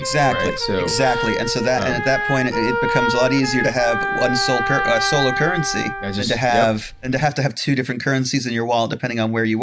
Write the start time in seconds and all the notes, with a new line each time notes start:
0.00 C5
0.60 A#4
1.88 G#4
2.51 A#4
3.41 G#4
3.77 G4